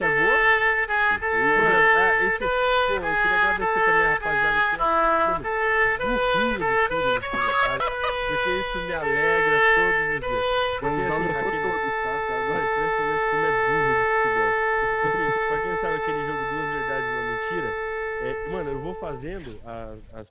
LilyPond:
\new Staff \with { instrumentName = "oboe" } { \time 4/4 \tempo 4 = 100 a'4. gis'8 a'2 | b'4 gis'4 a'4 gis'4 | e'4 a'4 b'4 a'8 b'8 | cis''4 b'2 a'4~ |
a'4 b'4 a'2~ | a'1~ | a'1~ | a'1 | }